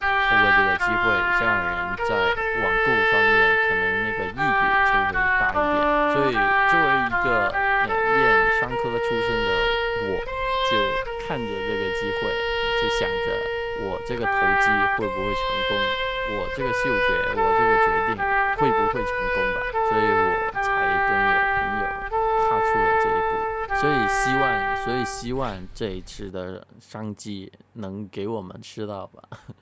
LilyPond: \new Staff \with { instrumentName = "oboe" } { \time 4/4 \tempo 4 = 76 g'4 f'4. ais'8 a'4~ | a'4. g'4 fis'8 d'4 | g'4 f'8 g'8 a'4 ais'4~ | ais'4 c''4 ais'2~ |
ais'2 g'4 c''4~ | c''4 b'4 a'4 g'8 a'8 | b'4 a'4 g'2 | a'2 g'2 | }